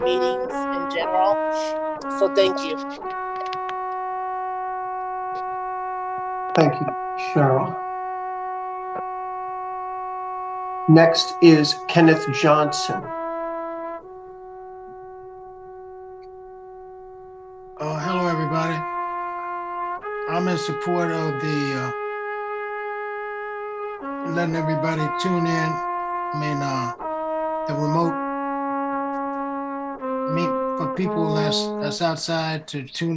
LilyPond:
\new Staff \with { instrumentName = "trombone" } { \time 4/4 \tempo 4 = 60 b8 cis'8 dis'4 cis'4 fis'4~ | fis'1~ | fis'1 | gis'8 fis'8 e'4 fis'2~ |
fis'2 f'2 | gis'1 | cis'8 dis'8 f'2 dis'4 | cis'2 c'4 gis4 | }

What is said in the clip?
meetings in general. So thank you. Thank you, Cheryl. Next is Kenneth Johnson. Uh, hello, everybody. I'm in support of the, uh, letting everybody tune in. I mean, uh, the remote meet for people that's, that's outside to tune